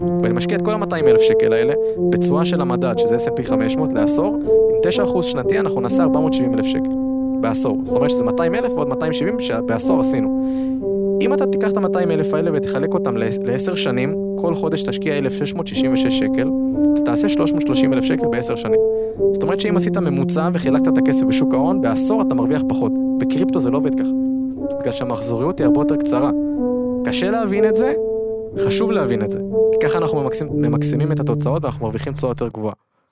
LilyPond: \new Staff \with { instrumentName = "tuba" } { \time 4/4 \tempo 4 = 61 f4 a4 f4 ais8 c'8 | d'8 a8 b8 g8 c'2 | b2 c'4 g4~ | g1 |
c'4 d'4 c'8 ais8 a8 g8 | f4 c'2.~ | c'4 cis'4 d'4 b4 | a4 g4 a4 d4 | }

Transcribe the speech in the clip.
ואני משקיע את כל ה-200 אלף שקל האלה בתשואה של המדד שזה S&P 500 לעשור, עם 9% שנתי אנחנו נעשה 470 אלף שקל. בעשור. זאת אומרת שזה 200 אלף ועוד 270 שבעשור עשינו. אם אתה תיקח את ה-200 אלף האלה ותחלק אותם ל-10 שנים, כל חודש תשקיע 1,666 שקל, אתה תעשה 330 אלף שקל ב-10 שנים. זאת אומרת שאם עשית ממוצע וחילקת את הכסף בשוק ההון, בעשור אתה מרוויח פחות. בקריפטו זה לא עובד ככה. בגלל שהמחזוריות היא הרבה יותר קצרה. קשה להבין את זה, חשוב להבין את זה. כי ככה אנחנו ממקסימים את התוצאות ואנחנו מרוויחים תשואה יותר גבוהה.